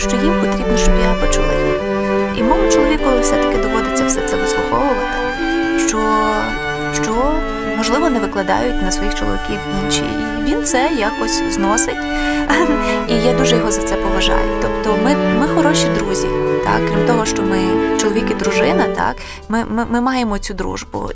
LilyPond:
<<
  \new Staff \with { instrumentName = "violin" } { \time 4/4 \tempo 4 = 101 d''1 | c''4 d''4 e''4 fis''4 | g''2 fis''2 | e''2 fis''2~ |
fis''2 a''4. g''8 | fis''4 e''4 d''4 cis''4~ | cis''4 d''4 cis''4 b'4~ | b'4 a'2 d''4 | }
  \new Staff \with { instrumentName = "violin" } { \time 4/4 b'4 a'8 b'8 c''4 b'4 | a'4 g'2 a'4 | b'4 a'2.~ | a'1~ |
a'1~ | a'4 b'4 gis'4 a'4~ | a'1 | gis'4 e'2 a'8 g'8 | }
  \new Staff \with { instrumentName = "viola" } { \time 4/4 g'4 a'4 g'8 fis'8 g'4 | e'4 d'4 c'4 d'4~ | d'4 e'4 d'2 | cis'2 d'2~ |
d'2 e'8 d'16 e'4~ e'16 | d'4 b4 e'2~ | e'4 d'4 e'4 fis'4 | e'8 d'8 cis'4. b8 a4 | }
  \new Staff \with { instrumentName = "cello" } { \time 4/4 g4 fis4 d4 g4 | a4 b4 c'2 | b4 cis'4 d'4 d4 | a2 d'2 |
d4 d'4 cis'2 | d'4 gis4 e4 a4 | gis4 fis4 e4 d4 | e4 a,4 a8 g8 fis4 | }
>>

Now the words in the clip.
що їм потрібно, щоб я почула їх. І моєму чоловіку все-таки доводиться все це вислуховувати. що що можливо не викладають на своїх чоловіків інші. І він це якось зносить, і я дуже його за це поважаю. Тобто, ми ми хороші друзі, так крім того, що ми чоловік і дружина, так ми, ми, ми маємо цю дружбу.